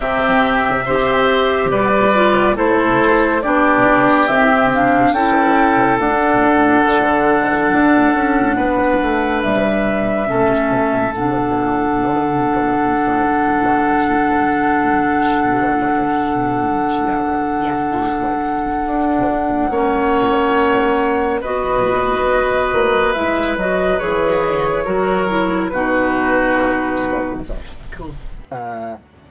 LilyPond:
<<
  \new Staff \with { instrumentName = "flute" } { \time 4/4 \tempo 4 = 70 e''2 d''4 c''4 | d''4 e''8 f''8 g''4 fis''4~ | fis''2. e''4~ | e''4 fis''2.~ |
fis''1~ | fis''1~ | fis''4 dis''2 e''8 dis''8 | cis''2 b'2 | }
  \new Staff \with { instrumentName = "oboe" } { \time 4/4 g'4 c''4 b'4 a'4 | g'2 a'2~ | a'2 b'2 | a'1~ |
a'1~ | a'2. cis''4~ | cis''4 b'2.~ | b'4 ais'4 fis'2 | }
  \new Staff \with { instrumentName = "clarinet" } { \time 4/4 c'4 g'4. f'8 e'4 | d'4 c'8 d'8 e'4 d'4~ | d'1 | cis'4 d'2.~ |
d'1~ | d'2. cis'4~ | cis'4 fis'2 e'8 fis'8 | gis'4 fis'8 e'8 dis'2 | }
  \new Staff \with { instrumentName = "bassoon" } { \time 4/4 c4 c'4 g4 a4 | b4 c'4 cis'4 d'4 | d4 d'8 cis'8 b8 a8 g4 | a4 d2.~ |
d1~ | d2 d'4 ais4~ | ais4 b4. ais8 gis8 fis8 | e4 fis4 b,2 | }
>>